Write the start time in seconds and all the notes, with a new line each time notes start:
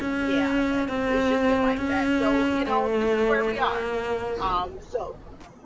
0.00 C#4
0.88 C4
1.77 C#4
2.66 A3
3.54 A#3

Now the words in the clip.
yeah, it's just been like that. So you know, this is where we are. Um, so